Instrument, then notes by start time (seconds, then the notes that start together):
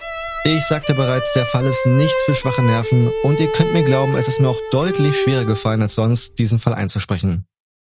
violin
0.00 E5
0.82 D5
1.60 C5
2.41 B4
2.82 A4
4.83 G4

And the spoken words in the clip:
Ich sagte bereits, der Fall ist nichts für schwache Nerven und ihr könnt mir glauben, es ist mir auch deutlich schwerer gefallen als sonst, diesen Fall einzusprechen.